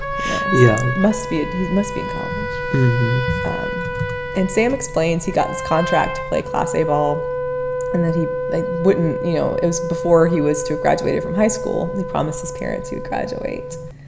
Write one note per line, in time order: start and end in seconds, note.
0.00 1.07 C#5
1.09 5.37 B4
5.37 6.43 C5
6.43 13.91 B4